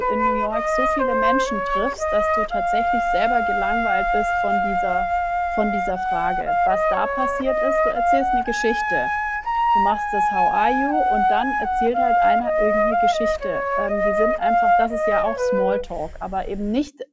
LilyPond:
\new Staff \with { instrumentName = "flute" } { \time 4/4 \tempo 4 = 121 b'4 dis''4 c''4 cis''4 | dis''4 f''2.~ | f''1 | fis''4 f''8 dis''8 cis''4 dis''4 |
f''8 fis''8 gis''2 ais''4 | gis''2 fis''4 gis''8 fis''8 | f''4 dis''4 f''8 dis''8 cis''4 | dis''4 f''4 dis''8. cis''16 b'4 | }